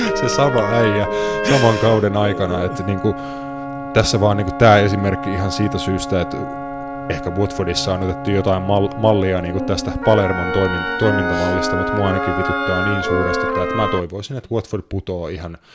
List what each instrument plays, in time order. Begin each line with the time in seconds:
0.00 tuba G3, trombone D#4, trumpet A#4, oboe D#5
0.51 oboe C#5
1.00 tuba G#3, trumpet G#4, oboe C5
2.02 tuba C#3, trombone C#4, oboe F5
9.02 tuba C#4
9.54 tuba C4
10.01 tuba A#3, trumpet A#4, oboe F#5
11.01 tuba C4, trombone D#4, trumpet G#4
12.03 tuba C#4, trombone C#4, oboe F5
13.01 tuba A3, trombone C4, trumpet C#5
13.53 trumpet C5, oboe D#5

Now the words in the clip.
se sama äijä saman kauden aikana, että niin kuin, tässä vaan niin tämä esimerkki ihan siitä syystä, että ehkä Watfordissa on otettu jotain mal- mallia niin kuin tästä Palermon toiminta- toimintamallista, mutta mua ainakin vituttaa niin suuresti tämä, että mä toivoisin, että Watford putoo ihan